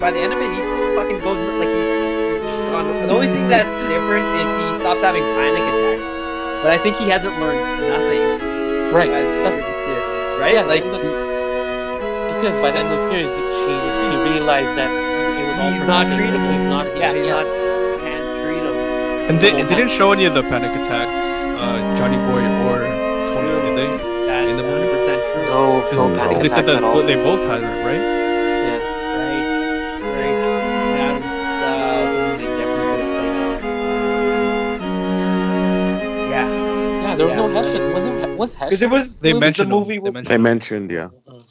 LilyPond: <<
  \new Staff \with { instrumentName = "violin" } { \time 4/4 \tempo 4 = 50 b'4 cis''4 dis''4 e''4 | cis''4 fis''2 e''4~ | e''4 dis''4 e''4 fis''4~ | fis''2 cis''4 dis''4~ |
dis''4 f''4 dis''2 | d''2 dis''4 f''4 | fis''4 f''4 fis''8 f''8 dis''4 | f''4 dis''2 cis''4 | }
  \new Staff \with { instrumentName = "violin" } { \time 4/4 fis'8 gis'8 a'2 b'4 | a'4 cis''4 b'8 a'8 gis'4 | cis''4 b'2 cis''4 | b'4 ais'4 fis'2~ |
fis'4 f'4 ais'4 c''4 | ais'2 dis'4 ais'4~ | ais'4 b'4 ais'8 gis'8 fis'4 | gis'4 ais'4 gis'2 | }
  \new Staff \with { instrumentName = "viola" } { \time 4/4 d'4 e'4 fis'4 e'4~ | e'2 dis'4 e'4 | fis'2 gis'4 fis'8 e'8 | dis'4 cis'4 fis'4 dis'4~ |
dis'4 cis'2 c'4 | f'8 fis'8 gis'4 fis'4 f'4 | dis'4 gis'8 b8 cis'4 dis'8 cis'8 | b4 cis'4 c'4 f'4 | }
  \new Staff \with { instrumentName = "cello" } { \time 4/4 b4 a4 gis8 fis8 gis4 | a4 ais4 b4 cis'8 b8 | ais4 b4 gis4 ais4 | b4 fis4 ais4 b4 |
c'4 cis'4 g4 a4 | ais2 c'4 d'4 | dis'4 gis4 ais4 b8 ais8 | gis4 fis4 gis4 cis4 | }
>>